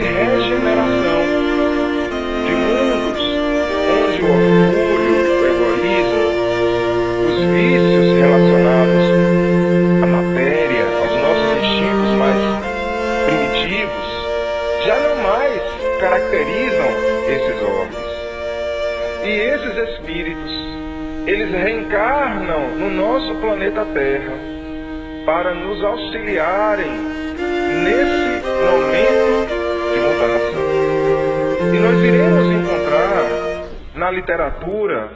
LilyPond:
<<
  \new Staff \with { instrumentName = "violin" } { \time 4/4 \tempo 4 = 57 d''2 dis''4 d''4 | c''4 d''2 c''4~ | c''2 d''4 dis''4 | f''4 d''2 c''4~ |
c''4 d''2 g''4~ | g''1~ | g''2 f''4 dis''4 | d''4 c''2 d''8 dis''8 | }
  \new Staff \with { instrumentName = "violin" } { \time 4/4 f'2.~ f'8 g'8 | a'8 c''4 ais'16 a'16 ais'4 a'4~ | a'2 ais'2 | c''4 ais'2 c''4~ |
c''4 ais'2.~ | ais'1~ | ais'2. c''4 | f'4 g'4 f'2 | }
  \new Staff \with { instrumentName = "viola" } { \time 4/4 ais8 c'8 d'4 c'4 d'8 dis'8 | f'1~ | f'2. g'4 | f'1~ |
f'2. dis'4~ | dis'1~ | dis'2 f'4 g'8 a'8 | ais'2 a'4 ais'4 | }
  \new Staff \with { instrumentName = "cello" } { \time 4/4 ais,4 ais4 a4 ais4 | f8 a8 ais4 ais,4 f4~ | f2 ais8 a8 g4 | a4 ais2 a4~ |
a4 ais2 dis4~ | dis1~ | dis4 dis'4 d'4 c'4 | ais4 dis4 f4 ais4 | }
>>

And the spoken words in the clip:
regeneração, de mundos onde o orgulho, o egoísmo, os vícios relacionados à matéria, aos nossos instintos mais primitivos, já não mais caracterizam esses orbes. E esses espíritos, eles reencarnam no nosso planeta Terra para nos auxiliarem nesse momento de mudança. E nós iremos encontrar na literatura,